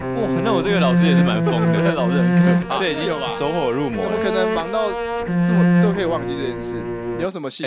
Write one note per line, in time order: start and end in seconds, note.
0.00 0.66 C3
0.67 1.33 F3
1.33 1.98 E3
1.98 2.61 F3
2.61 3.93 A#3
3.94 4.59 A3
4.60 5.26 A#3
5.27 5.93 F3
5.96 7.25 A#2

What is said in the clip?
哇，那我这个老师也是蛮疯的，老师很可怕，这已经有吧？走火入魔，怎么可能忙到这这么就可以忘记这件事？你有什么心？